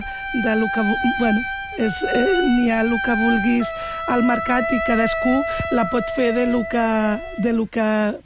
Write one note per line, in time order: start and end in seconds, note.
0.00 1.79 G5
1.79 2.68 F#5
2.69 3.59 G5
3.59 7.60 E5